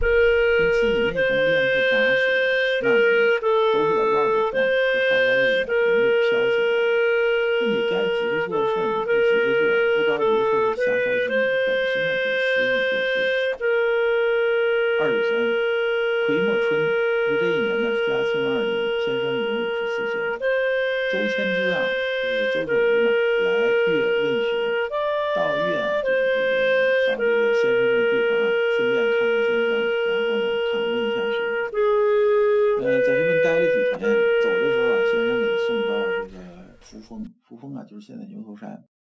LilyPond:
\new Staff \with { instrumentName = "clarinet" } { \time 4/4 \tempo 4 = 53 ais'4 c''4. ais'8 a'4 | c''4 ais'2~ ais'8 a'8 | ais'4 a'8 b'8 c''2 | ais'1~ |
ais'2 c''2 | ais'2 d''4 c''4 | ais'1 | gis'4 b'4 ais'2 | }